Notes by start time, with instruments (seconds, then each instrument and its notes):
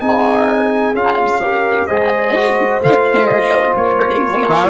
0.00 tuba C4, trombone D#4, horn G#4, trumpet G#5
0.93 tuba C#4, trombone F4, trumpet F5
1.41 trombone G4, horn A#4
1.86 tuba G#3, trombone G#4, horn C5, trumpet D#5
2.34 trombone F#4
2.80 tuba A3, trombone F4, trumpet F5
3.26 trumpet D#5
3.76 tuba A#3, trumpet C#5
4.23 horn A#4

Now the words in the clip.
are absolutely rabid. They're going crazy. want I